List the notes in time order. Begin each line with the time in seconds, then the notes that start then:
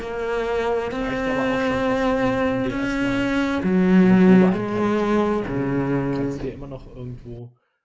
0.00 A#3
0.91 C4
2.70 C#4
3.63 F#3
4.52 G#3
5.47 C#3